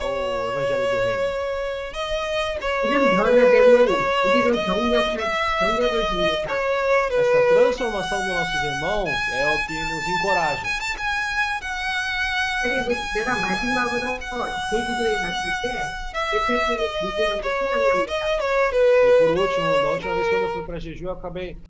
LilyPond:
\new Staff \with { instrumentName = "violin" } { \time 4/4 \tempo 4 = 93 cis''2. dis''4 | cis''4 b'4 cis''4 dis''4 | e''4 dis''4 cis''4 b'4 | fis''2 gis''4 a''4~ |
a''8 gis''16 a''16 gis''4 fis''2 | gis''2 fis''2~ | fis''4 e''4 dis''4 cis''4 | dis''8 cis''8 b'4 cis''4 ais'4 | }